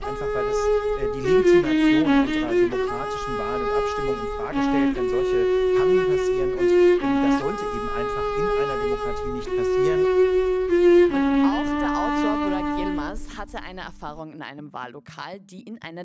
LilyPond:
\new Staff \with { instrumentName = "viola" } { \time 4/4 \tempo 4 = 146 gis'2. fis'8 f'8 | dis'4 cis'8 dis'8 f'8 fis'8 gis'4~ | gis'2. cis'4 | fis'1 |
f'4 cis'4 gis'2~ | gis'2. fis'4~ | fis'2 f'4 cis'4 | d'1 | }